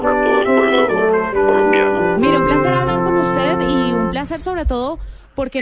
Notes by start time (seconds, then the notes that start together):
0.00 B3 D4 G4 D5
0.45 C4 E5
0.70 B3
0.88 F#3 A3 A4 D5
1.12 C5
1.31 G3 D4 G4 B4
1.98 F3
2.20 E3 C4 C5
2.44 D3
2.65 C3
2.86 F3 F4 A4